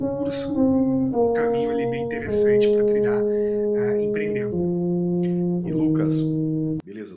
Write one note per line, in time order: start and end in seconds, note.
0.00 0.55 C#4
0.55 1.12 C4
1.12 2.25 A#3
2.26 4.51 G#3
4.51 5.64 F3
5.66 6.79 D#3